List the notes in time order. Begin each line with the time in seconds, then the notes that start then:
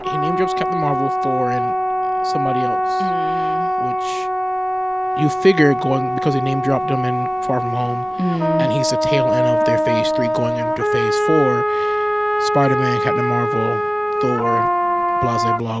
0.00 F#4
8.39 D#4
10.79 G#4
14.41 F4